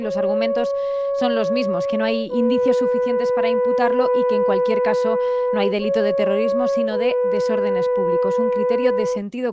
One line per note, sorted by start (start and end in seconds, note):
0.00 2.29 C#5
2.29 5.75 B4
5.78 6.91 C#5
6.91 9.22 B4